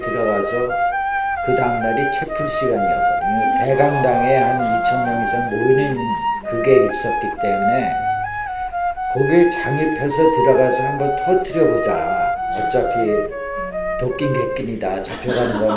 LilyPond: \new Staff \with { instrumentName = "flute" } { \time 4/4 \tempo 4 = 131 dis''4. f''8 g''4 f''4 | g''4 dis''4 f''4 g''4 | gis''4 g''4 f''4 g''4 | gis''4 ais''4 dis''4 gis''4 |
f''4 fis''4 gis''8 fis''8 f''8 fis''8 | gis''2 ais''4 gis''4 | fis''4 dis''4 f''4 fis''4 | f''8 dis''8 cis''4 dis''8. cis''16 c''4 | }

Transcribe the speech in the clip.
들어가서 그 다음날이 채플 시간이었거든요. 대강당에 한 2천 명 이상 모이는 그게 있었기 때문에 거기에 잠입해서 들어가서 한번 터트려 보자. 어차피 도끼 객긴이다. 잡혀가는 건